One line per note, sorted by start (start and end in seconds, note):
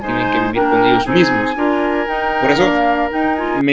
0.00 0.52 G#3
0.00 0.54 D#4
0.00 0.53 C5
0.00 0.51 G#5
0.53 1.04 A#3
0.53 1.03 D4
0.53 1.04 A#4
0.53 1.05 G5
1.03 1.55 C4
1.03 1.54 D#4
1.03 1.56 G#4
1.03 2.08 G#5
1.55 2.07 D4
1.55 2.07 F4
1.55 3.61 A#4
2.07 2.59 D#4
2.07 2.60 D#4
2.07 2.57 G5
2.57 3.10 A#3
2.57 3.10 D4
2.57 3.08 F5
3.10 3.35 D#4
3.10 3.61 D#4
3.10 3.35 G5
3.35 3.61 F4
3.35 3.61 G#5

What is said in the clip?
tienen que vivir con ellos mismos. Por eso me